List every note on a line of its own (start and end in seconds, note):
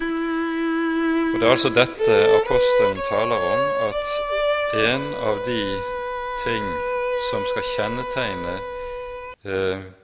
0.00 1.94 E4
1.98 2.45 A4
2.45 2.94 B4
2.95 3.91 C#5
3.91 4.90 D5
4.92 9.34 B4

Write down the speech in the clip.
Og Det er altså dette apostelen taler om, at en av de ting som skal kjennetegne eh,